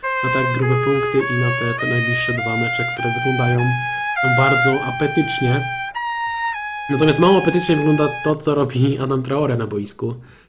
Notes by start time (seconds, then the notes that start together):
0.02 C5
0.61 G#4
1.19 C#5
1.78 D#5
2.37 F5
2.97 G5
3.58 G#5
4.16 F5
4.73 G5
5.94 A#5
6.53 G#5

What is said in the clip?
na tak grube punkty i na te, te najbliższe dwa mecze, które wyglądają bardzo apetycznie. Natomiast mało apetycznie wygląda to, co robi Adam Traore na boisku,